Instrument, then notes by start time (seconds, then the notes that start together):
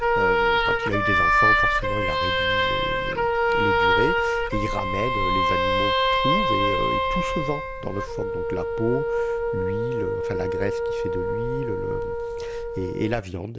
oboe
0.00 A#4
0.92 D5
1.82 C5
3.15 A#4
4.50 C5
8.06 A#4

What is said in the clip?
Euh, quand il a eu des enfants, forcément, il a réduit les, les, les durées et il ramène les animaux qu'il trouve et, euh, et, tout se vend dans le phoque. Donc la peau, l'huile, enfin la graisse qui fait de l'huile le, et, et, la viande.